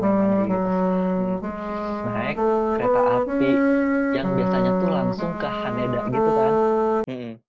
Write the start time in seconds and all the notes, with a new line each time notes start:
0.00 G3
0.47 F#3
1.41 G#3
2.35 A3
2.80 B3
3.26 C#4
4.22 F#3
5.17 G#3
6.11 A3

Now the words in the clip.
main-main lagi gitu. Hmm. naik kereta api yang biasanya tuh langsung ke Haneda gitu kan. Mm-mm.